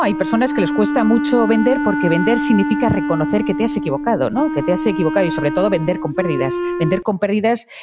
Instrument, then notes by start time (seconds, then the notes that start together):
clarinet
0.00 D#4
0.42 D4
4.32 D#4
6.13 F4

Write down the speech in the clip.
Hay personas que les cuesta mucho vender porque vender significa reconocer que te has equivocado, ¿no? Que te has equivocado y sobre todo vender con pérdidas. Vender con pérdidas